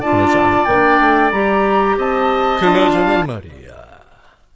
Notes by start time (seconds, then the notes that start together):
0.00 D4 F4 D5 A5
0.65 A#3 D4 G5
1.00 A3
1.31 G3 G4 A#5
1.97 C4 D#5 A5
2.60 D4 F4
2.92 F5